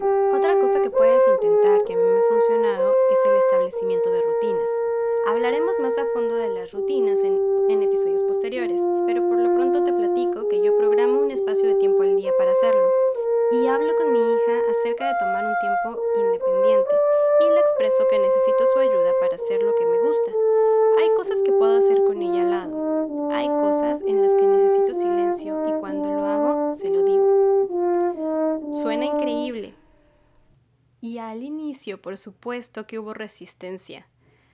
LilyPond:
\new Staff \with { instrumentName = "horn" } { \time 4/4 \tempo 4 = 65 g'4 c''8 gis'8 ais'4 c''4 | ais'2.~ ais'16 g'8.~ | g'4~ g'16 f'2 gis'8.~ | gis'16 g'4 c''4 ais'4.~ ais'16~ |
ais'16 f''4 ais'8 c''8 d''4 c''8.~ | c''4 ais'4 a'4 g'4 | f'8 dis'8 d'4 g'4 f'8 dis'8 | d'4 g'4 f'8 dis'8 d'4 | }